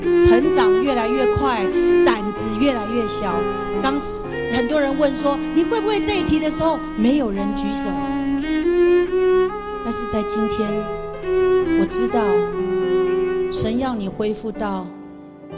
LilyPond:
\new Staff \with { instrumentName = "viola" } { \time 4/4 \tempo 4 = 139 f'4 fis'4 gis'4. fis'8 | f'4 gis'2.~ | gis'2 ais'4 dis'4~ | dis'1~ |
dis'4 cis'2~ cis'8 dis'8 | f'4 fis'4 gis'2~ | gis'2 fis'4 e'8 fis'8 | gis'4 fis'2. | }